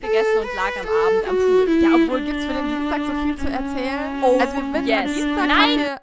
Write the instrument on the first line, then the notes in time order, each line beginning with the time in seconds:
viola
0.03 A4
0.44 B4
0.83 A4
1.26 F#4
1.66 E4
2.10 D4
3.38 C#4
5.04 D4